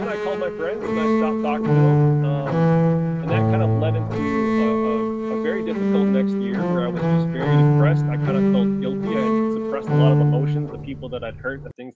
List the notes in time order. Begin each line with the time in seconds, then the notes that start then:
0.00 G#3
0.86 A3
1.66 D3
2.50 E3
3.29 A2
4.13 A3
5.73 G3
6.57 F3
7.00 E3
7.43 D3
8.25 G3
9.06 A3
9.87 D3